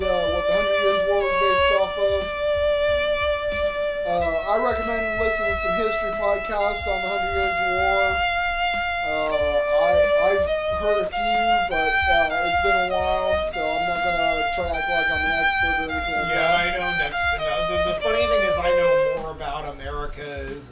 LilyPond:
\new Staff \with { instrumentName = "violin" } { \time 4/4 \tempo 4 = 100 d''2 cis''4 d''4~ | d''2. e''4~ | e''2. f''4~ | f''2.~ f''8 d''8~ |
d''4. dis''4 f''4 g''8~ | g''8 f''4 dis''4 f''4.~ | f''8 g''2 f''4. | g''8 f''8 dis''4 d''4 c''4 | }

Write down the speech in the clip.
uh, what the Hundred Years' War was based off of. Uh, I recommend listening to some history podcasts on the Hundred Years' War. Uh, I I've heard a few, but uh, it's been a while, so I'm not gonna try to act like I'm an expert or anything like yeah, that. Yeah, I know next to no. The, the funny thing is, I know more about America's